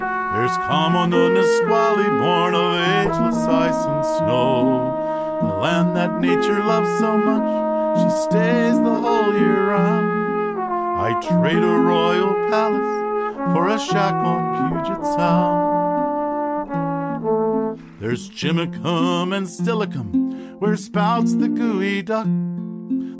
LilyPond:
\new Staff \with { instrumentName = "trombone" } { \time 4/4 \tempo 4 = 108 fis'2 ais'4 gis'4~ | gis'4 fis'8 e'8 dis'2~ | dis'2.~ dis'16 gis'8.~ | gis'4~ gis'16 dis'2~ dis'8.~ |
dis'16 gis'2~ gis'8. fis'16 f'8.~ | f'16 dis'8 gis'2.~ gis'16 | cis'4 fis'4. e'8 d'4~ | d'2 cis'4 a4 | }